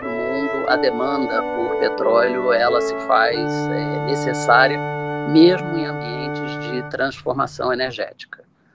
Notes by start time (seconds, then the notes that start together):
0.00 C#4 E4 A4 E5
0.66 D4 F#5
1.00 C#4
1.31 B3 B4
1.66 A3
1.96 G3 E5
2.64 A3 C#4 A4
3.29 D3 D4 F#5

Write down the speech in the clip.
do mundo a demanda por petróleo ela se faz é, necessária, mesmo em ambientes de transformação energética.